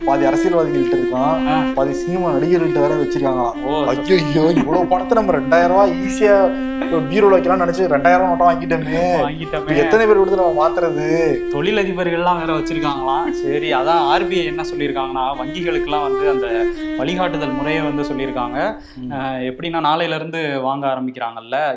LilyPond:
\new Staff \with { instrumentName = "viola" } { \time 4/4 \tempo 4 = 102 e'4 f'4 c'4 f'4~ | f'2 d'2 | c'1~ | c'1 |
g'8 e'8 f'2.~ | f'4 e'4 f'2~ | f'2 dis'8 f'8 g'4 | f'8 dis'8 d'2. | }